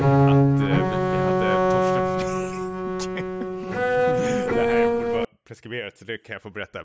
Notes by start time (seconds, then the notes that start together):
0.00 C#3
0.73 F#3
3.74 B3
4.51 A#3